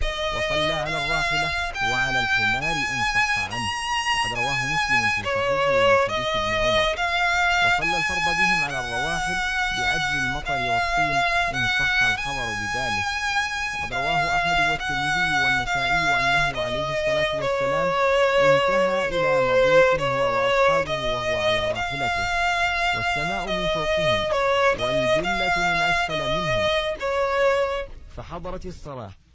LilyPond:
\new Staff \with { instrumentName = "violin" } { \time 4/4 \tempo 4 = 69 dis''4 f''4 g''4 gis''4 | ais''4 gis''4 cis''4 dis''4 | f''4 gis''4 fis''2 | f''4~ f''16 fis''8. gis''2 |
f''4 fis''4 f''4 dis''4 | cis''2 c''4 cis''4 | dis''4 f''2 dis''4 | cis''8 dis''8 f''4 dis''4 cis''4 | }